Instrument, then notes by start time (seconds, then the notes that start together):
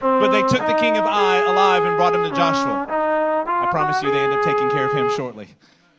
trombone
0.01 C4
0.59 D#4
1.16 G#4
2.31 C#4
2.88 D#4
3.46 F4
3.78 F#4
4.04 G#4